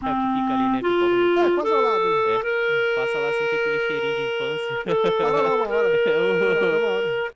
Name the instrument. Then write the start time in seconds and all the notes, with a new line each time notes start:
clarinet
0.01 C4
0.81 F4
1.62 A4
2.43 A#4
4.86 A4
5.68 A#4